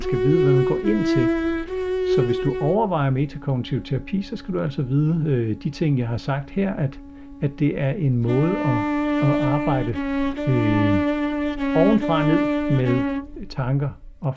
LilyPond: \new Staff \with { instrumentName = "viola" } { \time 4/4 \tempo 4 = 145 fis'2 e'2 | fis'2. cis'4~ | cis'1~ | cis'1~ |
cis'1 | d'1 | cis'4 d'2. | cis'4 d'2 cis'4 | }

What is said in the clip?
skal vide, hvad man går ind til. Så hvis du overvejer metakognitiv terapi, så skal du altså vide øh, de ting, jeg har sagt her, at, at det er en måde at, at arbejde øh, ovenfra ned med tanker og